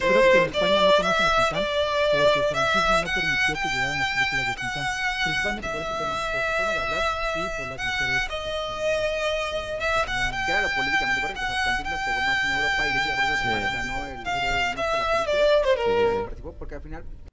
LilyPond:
\new Staff \with { instrumentName = "violin" } { \time 4/4 \tempo 4 = 118 c''4 d''4 e''4 d''4~ | d''4 e''4 fis''4 g''4~ | g''4 fis''2 e''4~ | e''2.~ e''16 fis''8.~ |
fis''16 dis''2. e''8 fis''16~ | fis''16 g''2 fis''4 g''8.~ | g''1 | f''4 e''4 d''8. c''16 ais'4 | }